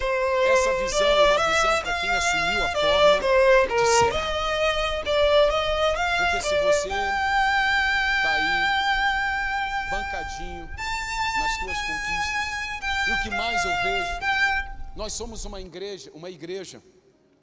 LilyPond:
\new Staff \with { instrumentName = "violin" } { \time 4/4 \tempo 4 = 131 c''2 d''4 e''4 | f''2 d''4 c''4 | ais'4 dis''2 d''4 | dis''4 f''4 d''4 g''4~ |
g''1~ | g''2.~ g''8 a''8~ | a''4. gis''2~ gis''8 | g''4 f''2 g''4 | }